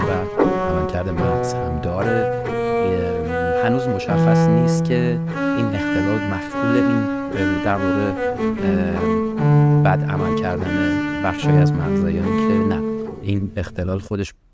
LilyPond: \new Staff \with { instrumentName = "double bass" } { \time 4/4 \tempo 4 = 147 gis4 fis2 b,4~ | b,4 b4 ais2 | b2 e2~ | e4 cis'4 d'2 |
cis'2 d'4 cis'4 | b8 a8 g4 a4 d4~ | d4 a4 d'2 | d4 g4 a2 | }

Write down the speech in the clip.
و عملکرد مغز هم داره. هنوز مشخص نیست که این اختلال معلول این در واقع بد عمل کردن بخشای از مغزه یا اینکه نه این اختلال خودش